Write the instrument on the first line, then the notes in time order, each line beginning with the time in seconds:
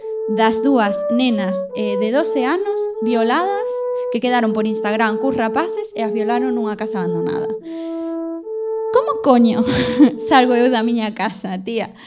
horn
0.00 A4
0.82 D5
1.26 C#5
1.69 B4
2.12 A4
2.52 G#4
2.93 A4
3.37 B4
4.24 A4
5.91 G#4
6.77 A4
7.61 E4
8.42 A4
9.30 B4
10.14 A4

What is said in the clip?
das dúas nenas eh, de 12 anos violadas que quedaron por Instagram cus rapaces e as violaron nunha casa abandonada. Como coño salgo eu da miña casa, tía?